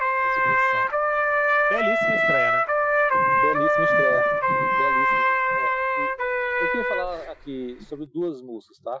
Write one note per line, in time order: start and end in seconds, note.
0.00 0.88 C5
0.91 1.77 D5
1.77 2.66 E5
2.68 3.10 D5
3.10 3.54 C5
3.54 4.42 D5
4.42 6.18 C5
6.18 7.06 B4